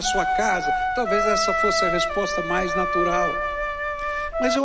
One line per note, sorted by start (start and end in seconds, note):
0.02 1.04 F#5
1.04 2.09 E5
2.09 4.30 D5
4.32 4.57 E5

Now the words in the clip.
sua casa, talvez essa fosse a resposta mais natural. Mas eu